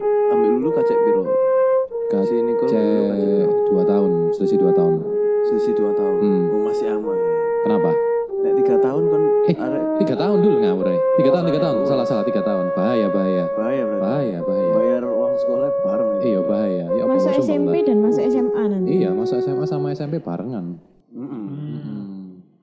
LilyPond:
\new Staff \with { instrumentName = "horn" } { \time 4/4 \tempo 4 = 96 gis'4 ais'4 c''4 ais'4~ | ais'4 gis'2 g'4 | gis'2.~ gis'16 ais'8.~ | ais'4~ ais'16 g'4 gis'4 dis'8.~ |
dis'16 gis'4 c''4 cis''4.~ cis''16~ | cis''2. c''4 | cis''2. c''4 | gis'2 fis'2 | }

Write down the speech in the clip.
ambil dulu kacek piro? Si Nicole ambil dulu kacek piro? Dua tahun, selisih dua tahun. Selisih dua tahun. Oh masih aman. Kenapa? Nek tiga tahun kan Eh, arek tiga tahun dulu ngawur ya. Tiga tahun, tiga tahun. Salah, salah, tiga tahun. Bahaya, bahaya. bahaya berarti. Bahaya, bahaya. Bayar uang sekolah bareng itu. Iya, bahaya. Ya apa Masuk sumbang SMP dan masuk SMA nanti. Iya, masuk SMA sama SMP barengan. Mm-mm.